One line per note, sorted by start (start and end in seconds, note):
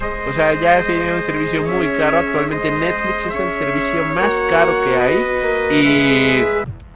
0.00 1.66 G#3
0.00 4.16 G#4
0.00 1.64 C5
0.00 1.67 D#5
1.64 2.50 C#4
1.64 2.48 C#5
1.64 2.50 E5
2.49 3.33 G#3
2.49 3.33 C5
2.49 3.29 D#5
3.29 4.16 C#4
3.29 4.99 C#5
3.29 4.13 E5
4.16 5.02 A#3
4.16 5.82 F#4
4.16 4.99 F#5
4.99 5.42 B3
4.99 6.64 B4
4.99 5.82 D#5
5.42 5.83 A#3
5.83 6.64 G#3
5.83 6.64 G#4
5.83 6.64 E5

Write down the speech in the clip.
O sea, ya sería un servicio muy caro. Actualmente Netflix es el servicio más caro que hay. Y